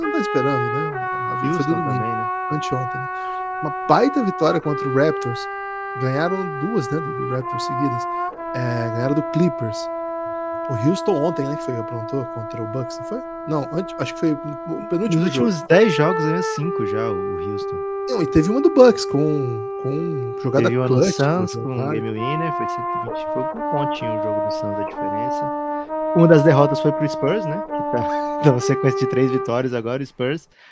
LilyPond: \new Staff \with { instrumentName = "trombone" } { \time 4/4 \tempo 4 = 65 gis'4 fis'2.~ | fis'4 g'2. | f'4 e'2.~ | e'1~ |
e'4 a'4 g'2~ | g'1 | f'4 dis'8 d'8 dis'4 d'4 | dis'2 d'4 g'4 | }